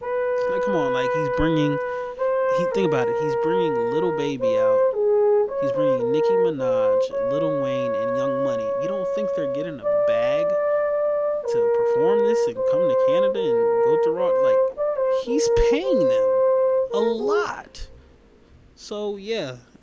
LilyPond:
\new Staff \with { instrumentName = "horn" } { \time 4/4 \tempo 4 = 110 b'1 | c''4 ais'2. | c''4 gis'4 cis''8 c''8 ais'4 | c''4 cis''2.~ |
cis''2 d''2~ | d''4 ais'2 c''4~ | c''8 ais'4. c''4 d''8 c''8 | ais'4 c''2 ais'8 gis'8 | }